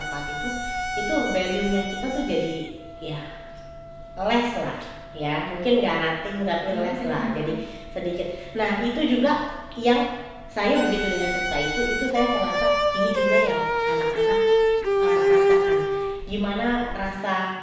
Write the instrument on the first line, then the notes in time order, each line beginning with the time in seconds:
violin
0.00 F#5
2.69 E5
10.75 F#5
12.14 D5
13.14 C5
13.46 A#4
14.15 A4
14.84 G4